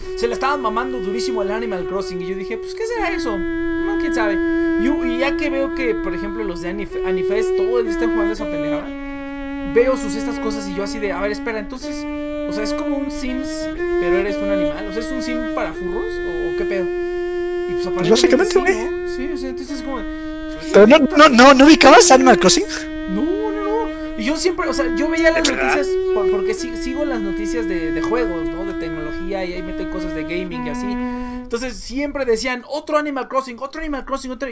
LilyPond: \new Staff \with { instrumentName = "viola" } { \time 4/4 \tempo 4 = 61 fis'2. e'4~ | e'2. fis'4 | e'8 d'8 cis'2. | d'4. dis'8 f'8 d'8 dis'4 |
f'1 | dis'2 f'4 dis'4~ | dis'4 e'4 fis'4 e'4~ | e'2 dis'4 b4 | }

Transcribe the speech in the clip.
Se la estaban mamando durísimo al Animal Crossing. Y yo dije, pues, ¿qué será eso? Mm, ¿Quién sabe? Y, y ya que veo que, por ejemplo, los de Anif- Anifest todo el día están jugando esa pendejada, veo sus estas cosas y yo así de, a ver, espera, entonces, o sea, es como un Sims, pero eres un animal. O sea, ¿es un Sim para furros? ¿O, o qué pedo? Y pues aparentemente básicamente, sí. ¿no? Sí, o sea, entonces es como... de, pues, ¿qué Pero no, no, no, ¿no ubicabas Animal Crossing? No, no, no. Y yo siempre, o sea, yo veía las noticias, por- porque si- sigo las noticias de, de juegos, ¿no? De tecnología y ahí meten cosas de gaming y así. Entonces siempre decían, otro Animal Crossing, otro Animal Crossing, otro...